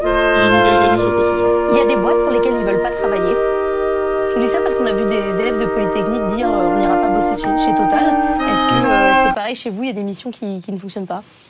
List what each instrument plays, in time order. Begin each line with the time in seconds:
0.00 bassoon A3, clarinet F4, oboe C5, flute D#5
0.51 flute F5
0.96 bassoon A#3, oboe A#4, flute D5
2.49 flute D#5
2.97 bassoon D#3, clarinet G4
5.42 bassoon D#4
6.38 bassoon D4, clarinet F4, flute F5
7.35 clarinet D#4, bassoon D#4
7.42 flute G5
7.89 bassoon D4
8.37 bassoon C4, oboe D#5, flute G#5
8.83 oboe C5, flute G5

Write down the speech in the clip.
qui nous galvanise au quotidien. Il y a des boîtes pour lesquelles ils veulent pas travailler. Je vous dis ça parce qu'on a vu des élèves de Polytechnique dire on n'ira pas bosser chez, Total. Est-ce que mm. c'est pareil chez vous Il y a des missions qui, ne fonctionnent pas?